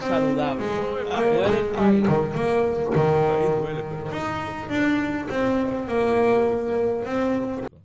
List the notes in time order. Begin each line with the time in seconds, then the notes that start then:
0.00 C4
0.59 G#3
1.15 A#3
1.46 G#3
1.76 G3
2.07 D#3
2.34 A#3
2.95 D#3
4.11 D#4
4.69 D4
5.29 C4
5.88 A#3
7.05 C4